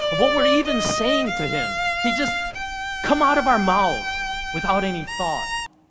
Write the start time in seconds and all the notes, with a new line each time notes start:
0.00 D5
0.64 D#5
1.26 F5
2.54 G5
5.06 A#5